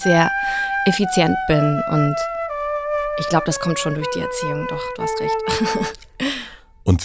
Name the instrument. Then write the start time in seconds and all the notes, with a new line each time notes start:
flute
0.00 G5
1.01 F#5
1.50 E5
2.48 D5
3.48 C#5
3.99 B4
4.97 A4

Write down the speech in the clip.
sehr effizient bin und ich glaube, das kommt schon durch die Erziehung. Doch, du hast recht. Und